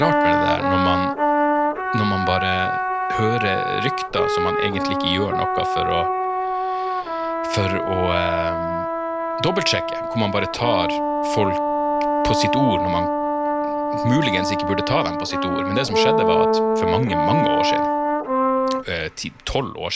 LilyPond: \new Staff \with { instrumentName = "trombone" } { \time 4/4 \tempo 4 = 102 d'4 cis'4 d'4 fis'4~ | fis'2. gis'4 | cis'4 fis'2. | e'1~ |
e'2 d'2~ | d'1~ | d'2 cis'4 a4~ | a4 d'2 c'4 | }